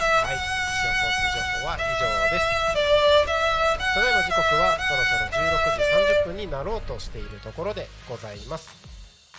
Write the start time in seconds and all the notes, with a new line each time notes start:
0.00 E5
0.24 F#5
1.78 E5
2.75 D5
3.27 E5
3.79 F#5
4.29 E5
4.78 F#5
5.31 E5
5.78 D5